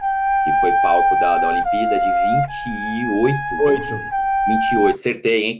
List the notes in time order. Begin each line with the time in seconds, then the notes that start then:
0.00 G5
1.64 F5
2.47 G#5
4.11 G5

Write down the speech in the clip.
que foi palco da, da Olimpíada de 28. 8. 28, acertei, hein?